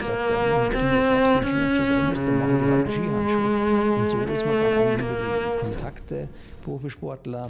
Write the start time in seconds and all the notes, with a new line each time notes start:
0.00 A#3
0.73 C4
1.42 C#4
2.15 C#3
2.86 G#3
4.27 A3
5.00 A#3